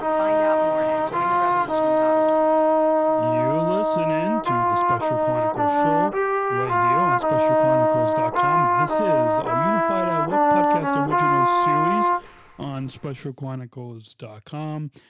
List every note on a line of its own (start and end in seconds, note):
0.00 1.11 D#4
1.12 1.68 F4
1.68 4.45 D#4
4.45 5.00 F4
5.00 5.55 D#4
5.56 6.12 D4
6.12 6.67 G4
6.68 7.21 F4
7.21 8.32 D#4
8.34 8.89 F4
8.89 9.44 D#4
9.46 10.29 E4
10.30 10.81 D4
10.81 11.09 C#4
11.11 12.22 F4